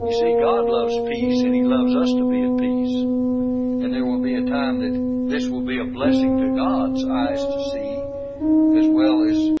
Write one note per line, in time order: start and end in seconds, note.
0.00 1.19 A#3
1.19 5.99 B3
6.03 7.20 C4
7.20 8.39 C#4
8.39 9.57 D#4